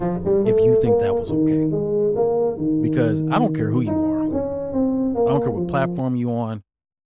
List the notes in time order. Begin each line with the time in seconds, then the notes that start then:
0.00 F3
0.24 G3
0.44 A3
0.85 A#3
1.28 D#3
1.71 G#3
2.15 A#3
2.57 D#3
3.86 D#4
4.32 C#4
4.72 C4
5.14 A#3
5.56 F3